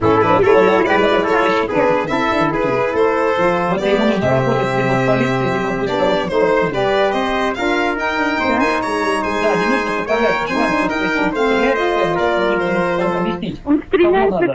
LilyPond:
<<
  \new Staff \with { instrumentName = "violin" } { \time 4/4 \tempo 4 = 143 a'8 b'8 cis''4 d''4 cis''4 | b'4 e''4 b'4 c''4~ | c''4 d''4 e''2~ | e''2 d''4 c''4 |
d''4 dis''4 f''4 g''4~ | g''8 gis''8 ais''4 gis''2 | g''4 gis''4 g''4 f''4 | dis''4 d''4 c''2 | }
  \new Staff \with { instrumentName = "trumpet" } { \time 4/4 e'4 a'4 b'4 a'4 | gis'4 a'4 gis'4 a'4~ | a'4 g'2.~ | g'2. c''4 |
b'4 c''4 ais'2 | c''4 cis''4 c''2 | cis''4 c''4 ais'4 c''4~ | c''4 ais'2 a'4 | }
  \new Staff \with { instrumentName = "saxophone" } { \time 4/4 cis'8 d'8 e'2. | d'4 e'2. | f'4 b4 c'2~ | c'2 d'4 dis'4 |
g'2 f'4 dis'4~ | dis'1 | ais'4 dis'4. d'8 c'4 | f'1 | }
  \new Staff \with { instrumentName = "tuba" } { \time 4/4 a,4 a4 gis4 a4 | b4 c'8 d'8 e'4 a4 | f4 g4 c2~ | c4 c'4 b4 a4 |
g4 c'4 d'4 dis'8 d'8 | c'8 ais8 gis8 g8 gis2 | ais4 c'8 d'8 dis'4 a4~ | a4 ais4 f2 | }
>>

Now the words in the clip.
Он, он, он, он, он защитник по своей, по натуре. Вот ему нужно работать либо в полиции, либо быть хорошим спортсменом. Да. Да, не нужно подавлять желание, просто если он стреляет постоянно, значит, нужно ему объяснить. Он стреляет на надо.